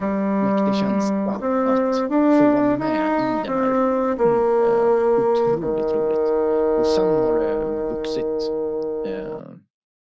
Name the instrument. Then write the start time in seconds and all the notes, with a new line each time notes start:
bassoon
0.00 G3
1.40 C4
2.09 D4
2.78 D#4
3.47 C4
4.17 A#3
5.60 D#3